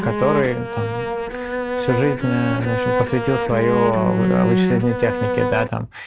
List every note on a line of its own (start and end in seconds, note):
0.00 0.43 G#3
0.46 1.31 A#3
1.31 2.18 B3
2.19 2.63 C#4
2.64 3.07 B3
3.07 3.50 A#3
3.50 3.93 G#3
3.94 4.80 F#3
4.80 5.67 B3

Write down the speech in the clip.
который там, всю жизнь э, в общем, посвятил свое вычислительной технике, да, там.